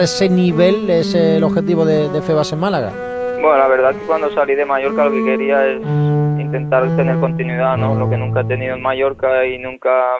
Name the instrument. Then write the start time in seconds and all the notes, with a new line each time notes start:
double bass
0.00 B3
0.50 A3
0.98 G3
1.96 F#3
2.91 B3
3.90 G#3
4.87 A3
5.83 D3
6.78 E3
7.73 A2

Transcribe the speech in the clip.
ese nivel es el objetivo de Febas en Málaga? Bueno, la verdad que cuando salí de Mallorca lo que quería es intentar tener continuidad, ¿no? Lo que nunca he tenido en Mallorca y nunca